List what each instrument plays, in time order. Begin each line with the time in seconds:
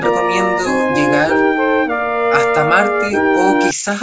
0.00 tuba A#3, horn F4, saxophone D5, trumpet A#5
0.63 tuba C4, horn D#4, saxophone C5, trumpet G#5
0.90 tuba D4, horn F4
1.24 tuba D#4, horn G4, saxophone A#4, trumpet G5
1.55 horn A4, saxophone C5
1.85 tuba A#3, horn A#4, saxophone D5, trumpet F5
2.78 horn G#4
3.10 tuba D#4, horn G4, saxophone A#4, trumpet G5
3.42 tuba D4, horn F4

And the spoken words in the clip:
recomiendo llegar hasta Marte o quizás